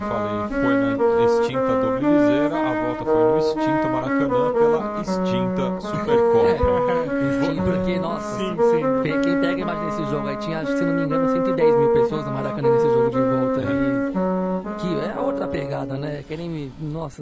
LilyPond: \new Staff \with { instrumentName = "bassoon" } { \time 4/4 \tempo 4 = 119 gis4 cis'4 ais4 c'4 | d'4 dis'4 dis4 dis'4 | cis'8 b8 ais8 gis8 fis4. gis8 | ais4 b4 cis'4 fis4 |
gis4 ais8 c'8 cis'4 gis4~ | gis4 cis'4 c'4 ais4 | gis4 ais4 c'4 cis'4 | fis4 gis4 cis2 | }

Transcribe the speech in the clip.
falei, foi na extinta Doble Viseira, a volta foi no extinto Maracanã pela extinta Supercopa. Sim, porque, nossa, Sim, sim. quem pega a imagem desse jogo aí, tinha, acho que, se não me engano, 110 mil pessoas no Maracanã nesse jogo de volta. E que é outra pegada, né? Querem me... Nossa,